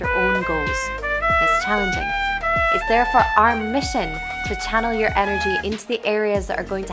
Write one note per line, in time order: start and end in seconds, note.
0.02 0.41 B4
0.41 1.01 C5
1.02 1.21 D5
1.21 1.60 E5
1.60 2.00 F#5
2.00 2.41 G5
2.42 2.80 E5
2.80 3.41 A5
3.46 3.60 G5
3.60 5.21 F#5
5.22 5.62 G#5